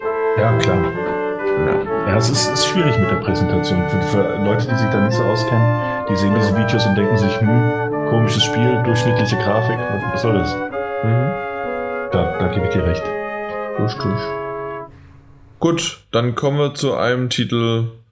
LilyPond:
<<
  \new Staff \with { instrumentName = "trumpet" } { \time 4/4 \tempo 4 = 129 c''2. b'4 | a'4 d''4 e''4 fis''4~ | fis''2 g''4 a''4~ | a''4 ais''8 a''8 g''4 a''8 g''8 |
fis''4 d''4 fis''4 gis''4 | a''4 gis''4 fis''4 f''4~ | f''2 fis''4 f''8 dis''8~ | dis''2 cis''2 | }
  \new Staff \with { instrumentName = "horn" } { \time 4/4 a'4 g'4 a'4 g'4 | e'4 fis'4 a'2~ | a'2 c''2 | d''2. cis''4 |
a'4. fis'8 a'4 b'4 | cis''4 d''8 cis''4 b'8 cis''4~ | cis''1~ | cis''4 c''4 gis'2 | }
  \new Staff \with { instrumentName = "trombone" } { \time 4/4 e'2 d'2 | cis'4 d'4. cis'8 d'4~ | d'2 e'4 f'4~ | f'2 e'8 d'8 e'4 |
d'4 a4 d'2 | fis'4. f'8 fis'4 gis'4~ | gis'2 fis'8 gis'8 ais'4 | gis'4. fis'8 e'2 | }
  \new Staff \with { instrumentName = "tuba" } { \time 4/4 a4 e4 fis4 g4 | a8 g8 fis8 d8 a4 d4~ | d4 d'4 c'4 f'8 e'8 | d'8 c'8 ais8 a8 ais4 a4 |
d'4 d4 d'8 cis'8 b4 | fis4 b8 cis'8 d'4 cis'4~ | cis'4 b4 ais4 gis8 fis8 | gis2 cis2 | }
>>